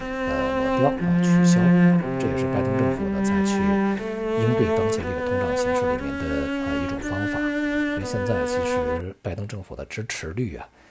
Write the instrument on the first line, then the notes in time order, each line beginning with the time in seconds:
cello
0.00 C4
1.00 F3
2.02 C3
2.97 G3
3.98 A3
5.03 B3
5.99 C#4
7.01 D4
8.00 B3